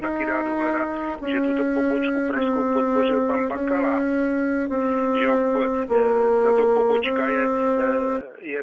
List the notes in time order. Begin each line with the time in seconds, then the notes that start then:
0.00 D#4
1.20 C#4
2.33 C4
3.53 C#4
4.68 C4
5.88 A#3
7.02 C4